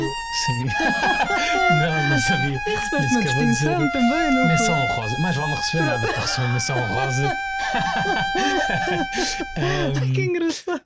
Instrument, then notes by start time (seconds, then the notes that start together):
violin
0.00 A#5
0.67 G#5
1.25 F5
1.87 G5
2.54 G#5
3.78 F5
5.01 G#5
6.27 G5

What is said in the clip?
Sim. não, não sabia. E recebeste uma distinção também, não Menção honrosa. Mais vale não receber nada para receber uma menção honrosa. Ahm, Que engraçado.